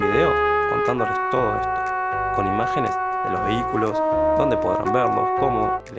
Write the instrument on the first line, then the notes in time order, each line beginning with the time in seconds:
trombone
0.00 G#4
0.98 F#4
3.89 D#4
4.84 F#4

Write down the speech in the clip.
video contándoles todo esto, con imágenes de los vehículos, dónde podrán verlos, cómo, el